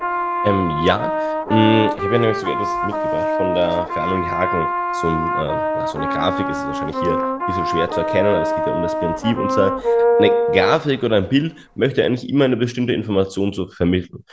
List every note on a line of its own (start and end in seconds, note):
0.00 0.97 F4
0.98 1.46 D#4
1.48 1.97 D4
1.97 2.44 G4
2.44 2.91 F4
2.91 3.88 D#4
3.89 5.46 F4
5.46 5.94 D#4
5.95 6.92 C#4
6.92 7.39 C4
7.39 7.88 F4
7.90 9.21 D#4
9.21 9.33 C#4
9.34 9.82 C4
9.82 10.78 A#3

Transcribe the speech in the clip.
Ähm, ja, mm, ich habe ja nämlich sogar etwas mitgebracht von der Fernuni Hagen. Ein, äh, ja, so eine Grafik ist wahrscheinlich hier ein bisschen schwer zu erkennen, aber es geht ja um das Prinzip. Und zwar, eine Grafik oder ein Bild möchte eigentlich immer eine bestimmte Information zu vermitteln.